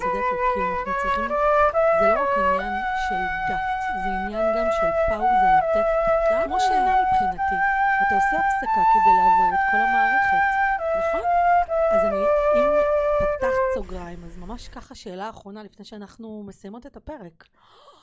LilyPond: \new Staff \with { instrumentName = "flute" } { \time 4/4 \tempo 4 = 139 b'2 cis''4 d''4 | e''4 cis''4 fis''2~ | fis''2 e''2 | fis''4 e''2 fis''4~ |
fis''4 g''2. | a''2 g''2~ | g''4 e''4 f''4 e''4 | d''2. c''4 | }